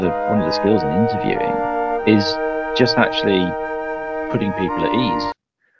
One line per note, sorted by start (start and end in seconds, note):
0.00 0.67 G#3
0.00 1.33 D#4
0.00 0.67 B4
0.00 0.35 F5
0.35 0.68 G#5
0.67 1.34 D#3
0.67 5.32 A#4
0.67 1.34 F#5
1.33 2.02 A#3
1.33 2.00 D4
1.33 1.98 F5
1.98 4.01 D#3
1.98 4.67 D#4
1.98 4.31 G5
4.01 4.67 D#4
4.37 4.68 G#5
4.67 5.32 D4
4.67 5.32 F4
4.67 5.32 A#5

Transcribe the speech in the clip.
the one of the skills in interviewing is just actually putting people at ease.